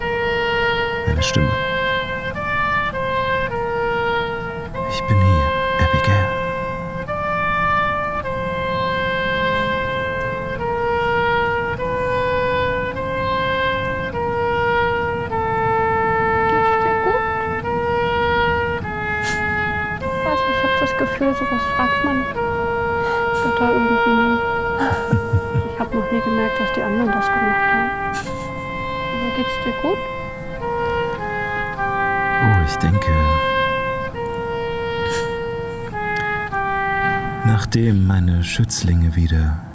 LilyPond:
\new Staff \with { instrumentName = "oboe" } { \time 4/4 \tempo 4 = 51 ais'4 c''4 d''8 c''8 ais'4 | c''2 d''4 c''4~ | c''4 ais'4 b'4 c''4 | ais'4 a'2 ais'4 |
gis'4 c''4 cis''4 ais'4~ | ais'2 c''4 g'4 | c''2 ais'8 gis'8 g'4 | c''4 ais'4. gis'8 g'4 | }